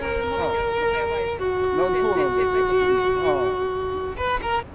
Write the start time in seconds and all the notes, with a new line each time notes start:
0.00 A#4
1.38 F#4
4.17 B4
4.41 A#4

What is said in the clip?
伸びてるのちょっとやばいですよね、はい、そうなんです全体的に。はい